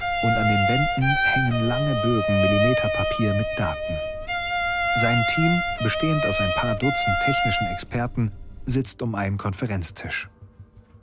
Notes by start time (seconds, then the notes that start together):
0.00 F5
1.00 G5
1.50 D#5
4.27 F5
5.77 D#5
6.81 F5